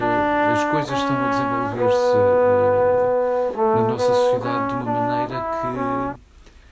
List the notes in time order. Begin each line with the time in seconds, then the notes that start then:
0.00 D4
0.88 C#4
1.76 B3
3.55 A3
3.96 B3
4.43 C#4
4.84 D4
5.30 E4
5.74 C#4